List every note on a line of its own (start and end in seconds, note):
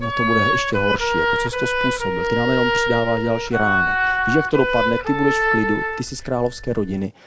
0.00 0.73 C#5
0.73 0.99 B4
0.99 1.49 A#4
1.52 1.99 B4
1.99 3.50 A#4
3.51 4.52 F#4
4.53 5.03 B4
5.04 6.05 A4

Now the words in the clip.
no to bude ještě horší, jako co jsi to způsobil, ty nám jenom přidáváš další rány. Víš, jak to dopadne, ty budeš v klidu, ty jsi z královské rodiny,